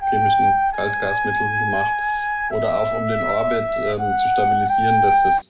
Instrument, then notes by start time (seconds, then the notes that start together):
flute
0.00 G5
0.72 G#5
2.50 E5
3.96 F#5
4.68 G5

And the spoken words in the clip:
chemischen Kaltgasmitteln gemacht. Oder auch um den Orbit ähm, zu stabilisieren, dass es,